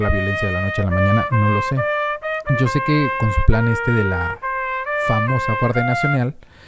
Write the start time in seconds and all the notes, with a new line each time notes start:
0.00 D#5
0.90 D5
1.31 C5
1.76 D5
2.22 D#5
2.45 D5
2.65 C5
3.50 A#4
4.41 C5
4.85 D5
5.27 C5
5.74 F5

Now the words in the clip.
la violencia de la noche a la mañana? No lo sé. Yo sé que con su plan este de la famosa Guardia Nacional,